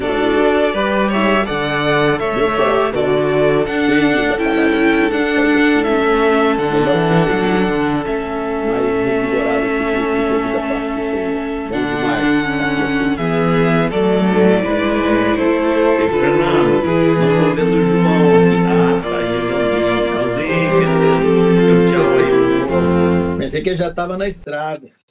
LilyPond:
<<
  \new Staff \with { instrumentName = "violin" } { \time 4/4 \tempo 4 = 82 d''4. e''8 fis''4 e''4 | d''4 fis''4 g''4 fis''4 | e''4 fis''2 e''4~ | e''1 |
fis''2 e''4 d''4~ | d''4 c''4 b'2 | a'2 d''2 | c''8 ais'8 a'4 g'4 f'4 | }
  \new Staff \with { instrumentName = "violin" } { \time 4/4 a'4 b'8 cis''8 d''4 cis''4 | a'1~ | a'1~ | a'1~ |
a'2 gis'4 a'4 | b'4 a'2 gis'4 | a'2 f'2 | g'4. f'4 e'8 c'4 | }
  \new Staff \with { instrumentName = "viola" } { \time 4/4 fis'4 g'4 a'4. g'8 | fis'4 d'4 e'4 d'4 | cis'4 d'2 cis'4~ | cis'1 |
d'4 cis'4 b4 a4 | e'2 f'4 e'8 d'8 | c'2 ais2 | g8 c'4. ais4 a4 | }
  \new Staff \with { instrumentName = "cello" } { \time 4/4 d'4 g4 d4 a4 | d4 d'4 cis'4 d'4 | a4 d8 e8 fis8 d8 a4~ | a1 |
d2 e4 fis4 | gis4 a4 d4 e4 | f2 ais2 | e4 f4 c4 f,4 | }
>>